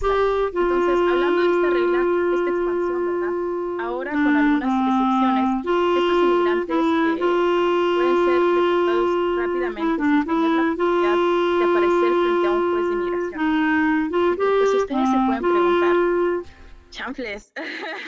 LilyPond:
\new Staff \with { instrumentName = "clarinet" } { \time 4/4 \tempo 4 = 117 g'4 f'2.~ | f'1 | d'4 c'2 f'4~ | f'4 e'4 f'2~ |
f'2. e'8 d'8 | e'4 f'2.~ | f'2 dis'4. f'8 | g'4 c'4 f'2 | }